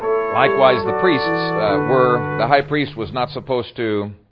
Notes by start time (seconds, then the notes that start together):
0.00 A3 E4 A4 C#5
0.41 G3
0.81 F#3 F#4 D5
1.22 E3
1.66 D3 B4